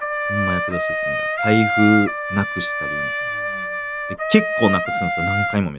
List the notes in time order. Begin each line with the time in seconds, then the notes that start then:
0.00 D5
0.70 D#5
1.37 F5
2.06 D5
4.18 D#5
4.86 F5